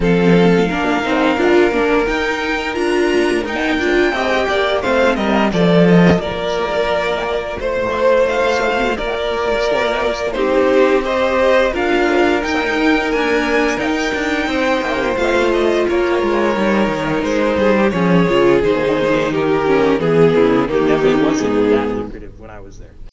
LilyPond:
<<
  \new Staff \with { instrumentName = "violin" } { \time 4/4 \tempo 4 = 87 f''2. g''4 | ais''4 g''2 f''8 dis''8 | d''8 dis''8 d''2 c''4 | f''4 d''2 c''4 |
dis''4 f''4 g''4 gis''4 | g''2 f''8 dis''8 cis''4~ | cis''4 c''4 cis''4 c''4 | ais'4 gis'4 g'4 gis'4 | }
  \new Staff \with { instrumentName = "violin" } { \time 4/4 a'4 ais'2.~ | ais'2 dis''8 d''8 c''8 ais'8 | a'4 ais'2 c''4~ | c''4 ais'2 g'4 |
c''4 ais'2.~ | ais'4 c''2 ais'4~ | ais'4. gis'16 g'16 gis'2 | g'4 gis'8 e'8 dis'2 | }
  \new Staff \with { instrumentName = "viola" } { \time 4/4 c'4 d'8 dis'8 f'8 d'8 dis'4 | f'4 dis'8 f'8 g'4 c'4 | f'1~ | f'2. dis'4 |
g'4 f'4 dis'4 ais4 | dis'2 f'2 | dis'2 cis'8 f'8 dis'4~ | dis'8 cis'8 b4 ais8 b16 cis'16 b4 | }
  \new Staff \with { instrumentName = "cello" } { \time 4/4 f4 ais8 c'8 d'8 ais8 dis'4 | d'4 dis'8 d'8 c'8 ais8 a8 g8 | f4 ais2 a4~ | a4 ais2 c'4~ |
c'4 d'4 dis'4 d'4 | dis'8 d'8 c'8 ais8 a4 ais8 gis8 | g8 dis8 gis8 g8 f8 cis8 dis4~ | dis4 e8 cis8 dis4 gis,4 | }
>>